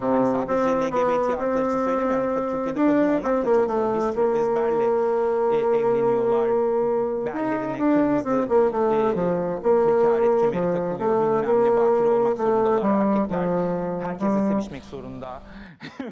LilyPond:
\new Staff \with { instrumentName = "bassoon" } { \time 4/4 \tempo 4 = 131 c4 c'4 b4 c'4~ | c'2 d'4 c'8 ais8 | a4 ais2.~ | ais1 |
dis'4 d'4 c'8 ais8 a4 | f4 ais2 f4 | a4 ais2 a4 | g4 f2 g4 | }